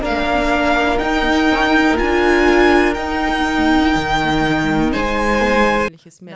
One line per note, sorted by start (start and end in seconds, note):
0.00 0.99 A#3
0.00 0.98 D4
0.00 4.92 A#4
0.00 0.98 F5
0.98 1.96 D#4
0.98 1.99 D#4
0.98 1.97 G5
1.96 2.96 D4
1.96 2.94 F4
1.96 2.94 G#5
2.94 5.88 D#4
2.94 3.95 D#4
2.94 4.90 G5
3.95 4.92 D#3
4.92 5.88 G#3
4.92 5.88 C5
4.92 5.88 G#5